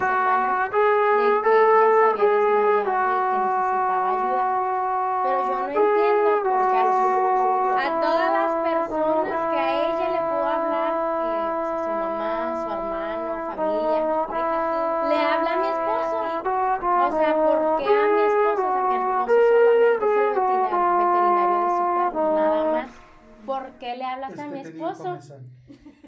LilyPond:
\new Staff \with { instrumentName = "trombone" } { \time 4/4 \tempo 4 = 84 fis'4 gis'4 a'4 gis'4 | fis'1 | gis'4 fis'2 e'4~ | e'8 dis'8 e'2.~ |
e'2. dis'4 | e'2. fis'8 f'8 | dis'4 gis'4 fis'4 ais'4 | gis'8 fis'8 f'2 dis'4 | }